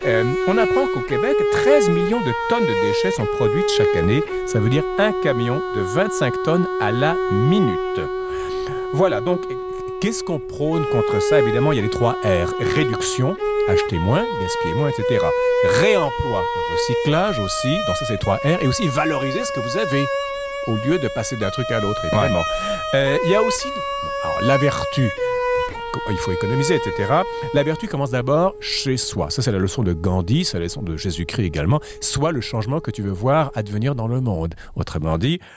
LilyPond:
\new Staff \with { instrumentName = "violin" } { \time 4/4 \tempo 4 = 56 fis'4 gis'4 ais'4 gis'4 | fis'1~ | fis'2 gis'4 fis'4~ | fis'8 gis'8 ais'4 b'4 ais'4 |
dis''4 cis''2. | dis''4. b'8 cis''4. b'8 | ais'2 gis'2~ | gis'1 | }